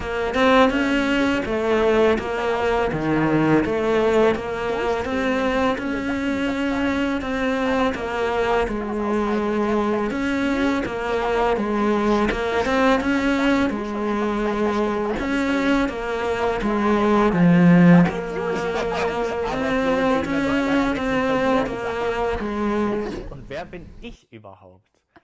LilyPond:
\new Staff \with { instrumentName = "cello" } { \time 4/4 \tempo 4 = 83 ais8 c'8 cis'4 a4 ais4 | dis4 a4 ais4 c'4 | cis'2 c'4 ais4 | gis2 cis'4 ais4 |
gis4 ais8 c'8 cis'4 gis4~ | gis4 cis'4 ais4 gis4 | f4 ais2 c'4 | cis'4 c'4 ais4 gis4 | }